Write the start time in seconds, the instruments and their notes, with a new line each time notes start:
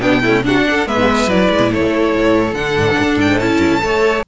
0.00 viola B3, cello B3, violin D4 G5
0.21 viola A3, cello C#4, violin E4
0.43 cello D4, viola D4, violin F#4 F#5
0.70 violin A4
0.85 cello G#3, viola B3, violin B4 E5
1.26 cello F#3, viola E4, violin D5
1.49 cello G#3
1.71 cello A3, violin A4 C#5
2.14 cello A2
2.53 cello D3, viola D4, violin F#5
2.99 cello D4
3.20 violin G5
3.38 cello C#4, viola E4, violin A5
3.79 cello A3, viola A4, violin C#5